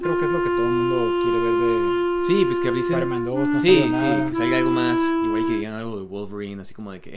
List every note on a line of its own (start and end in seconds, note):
0.00 3.32 F4
3.32 3.65 D4
3.65 4.31 D#4
4.31 5.64 E4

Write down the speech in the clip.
creo que es lo que todo el mundo quiere ver de Sí, pues que dicen... Spider-Man 2, no sí, nada. sí, que salga algo más, igual que digan algo de Wolverine, así como de que